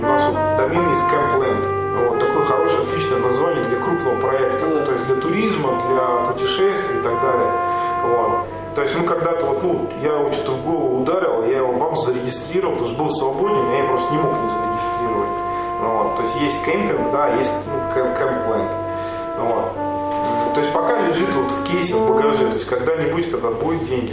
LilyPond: \new Staff \with { instrumentName = "trombone" } { \time 4/4 \tempo 4 = 85 d'8 dis'8 f'4 g'4 gis'4 | g'1 | f'4 g'4 f'2 | e'1~ |
e'2. f'4~ | f'1 | d'4 e'2. | d'2 cis'4 a4 | }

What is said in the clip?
У нас вот домены из Campland. Вот, такое хорошее, отличное название для крупного проекта. То есть для туризма, для путешествий и так далее. Вот. То есть мы когда-то, вот, ну, я его что-то в голову ударил, я его бам зарегистрировал, потому что был свободен, я его просто не мог не зарегистрировать. Вот. То есть есть кемпинг, да, есть ну, кемпленд. Вот. То есть пока лежит вот в кейсе, в багаже, то есть когда-нибудь, когда будет деньги,